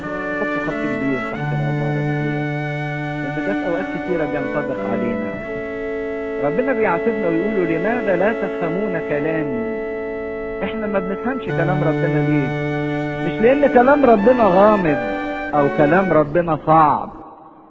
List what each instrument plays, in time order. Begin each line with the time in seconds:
0.00 double bass F#3, cello D4, horn A4, trumpet D5
0.70 double bass A3, trumpet E5
1.03 cello C#4
1.33 double bass D3, cello D4, trumpet F#5
3.39 double bass D4
3.71 double bass C#4
4.06 double bass B3, horn B4
4.39 double bass A3
4.73 double bass G3, trumpet E5
5.38 double bass A3, cello C#4
5.45 horn A4
11.46 double bass D3, cello D4, trumpet F#5
13.51 double bass D4
13.84 trumpet G5
14.16 double bass C#4, cello E4, trumpet A5
14.83 double bass B3, cello D4, horn D5, trumpet G5
15.52 double bass A3, cello F#4, horn C#5, trumpet F#5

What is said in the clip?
حطوا خط كبير تحت العبارة دهيت لأن ده في أوقات كتيرة بينطبق علينا. ربنا بيعاتبنا ويقولوا لماذا لا تفهمون كلامي؟ إحنا ما بنفهمش كلام ربنا ليه؟ مش لأن كلام ربنا غامض. أو كلام ربنا صعب.